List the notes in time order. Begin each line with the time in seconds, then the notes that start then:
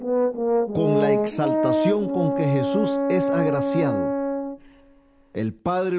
0.00 B3
0.34 A#3
0.67 G#3
1.31 D#4
1.99 C#4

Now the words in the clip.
Con la exaltación con que Jesús es agraciado, el Padre